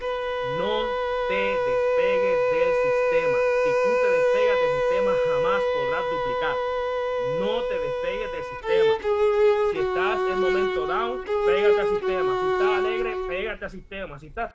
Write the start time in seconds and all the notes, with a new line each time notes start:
0.00 B4
8.61 A4
9.02 G#4
9.75 F#4
11.26 G#4
12.01 F#4